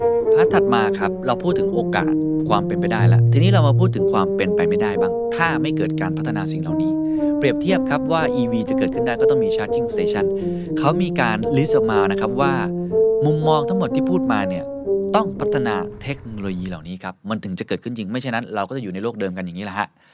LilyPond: \new Staff \with { instrumentName = "tuba" } { \time 4/4 \tempo 4 = 121 ais8 a8 g4 fis4 g8 f8 | dis4 f4 ais,2 | g4 gis4 ais4 dis4~ | dis4. dis'4 d'4 c'8~ |
c'8 b4 c'8 ais8 a4 ais8 | gis8 g8 f8 dis8 f4 ais8 a8 | g4 f4 a4 ais4 | c'4 cis'4 g4 gis4 | }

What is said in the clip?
part ถัดมาครับเราพูดถึงโอกาส ความเป็นไปได้แล้ว ทีนี้เรามาพูดถึงความเป็นไปไม่ได้บ้าง ถ้าไม่เกิดการพัฒนาสิ่งเหล่านี้ เปรียบเทียบครับว่า EV จะเกิดขึ้นได้ก็ต้องมี charging station เขามีการ list ออกมานะครับว่า มุมมองทั้งหมดที่พูดมาเนี่ยต้องพัฒนาเทคโนโลยีเหล่านี้ครับ มันถึงจะเกิดขึ้นจริง ไม่เช่นนั้น เราก็จะอยู่ในโลกเดิมกันอย่างนี้แหละฮะ